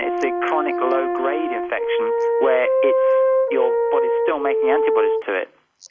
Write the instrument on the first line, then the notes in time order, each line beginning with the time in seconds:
horn
0.00 F4
1.76 A#4
2.61 C5
3.47 A#4
4.37 A4